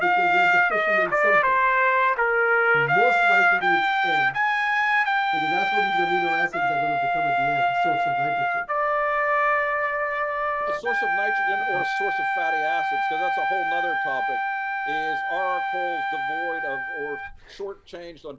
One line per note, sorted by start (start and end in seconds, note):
0.00 0.70 F5
0.70 1.06 D#5
1.11 1.43 D5
1.43 2.15 C5
2.17 2.88 A#4
2.88 3.60 F5
3.60 4.33 G5
4.33 5.05 G#5
5.05 6.50 G5
6.52 8.67 F5
8.67 10.84 D5
10.84 17.34 G5